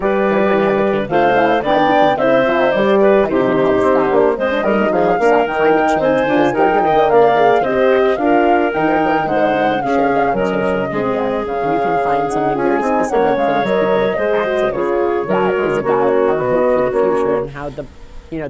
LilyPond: <<
  \new Staff \with { instrumentName = "flute" } { \time 4/4 \tempo 4 = 110 d''2 f''4 g''4 | e''4 d''4 c''2 | dis''4 f''4 g''4 gis''4 | g''4 f''4 dis''4 f''4 |
g''4 fis''4 f''4 dis''4~ | dis''4 f''4. fis''8 gis''4 | fis''8 f''8 dis''2 cis''4~ | cis''2 dis''4 cis''4 | }
  \new Staff \with { instrumentName = "clarinet" } { \time 4/4 b'2 c''4 d''4 | c''4. b'8 g'2 | c''8 ais'8 gis'8 ais'4. c''4 | ais'8 dis''8 d''4 c''4 ais'4~ |
ais'4 c''4 gis'4 ais'4 | gis'1 | cis''2 c''4 gis'4 | ais'4 fis'2. | }
  \new Staff \with { instrumentName = "horn" } { \time 4/4 g'2 f'8 e'8 d'4 | e'8 f'8 g'4 dis'4. d'8 | c'16 d'16 dis'4 d'8 dis'4. f'8 | g'16 gis'16 ais'4 gis'8 g'4 f'4 |
dis'2 cis'2 | c'4 cis'4. dis'8 f'8 dis'8 | cis'4 ais'4 gis'8 fis'8 f'4 | fis'4 cis'4 b4 cis'4 | }
  \new Staff \with { instrumentName = "bassoon" } { \time 4/4 g2 a4 b4 | c'4 g4 c4 c'8 ais8 | gis8 g8 f8 ais8 dis4 c'8 d'8 | dis'4 ais4 c'4 d'4 |
dis'4 gis4 cis'4 fis4 | gis4 cis2 cis'8 c'8 | ais8 gis8 fis4 gis4 cis4 | fis8 gis8 ais4 b4 ais4 | }
>>